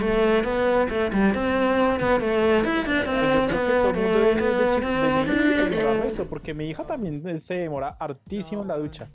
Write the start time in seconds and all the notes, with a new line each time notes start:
0.00 A3
0.44 B3
0.89 A3
1.12 G3
1.34 C4
1.99 B3
2.20 A3
2.64 E4
2.85 D4
3.05 C4
3.52 B3
3.94 A3
4.39 B3
4.82 C4
5.26 D4
5.70 A3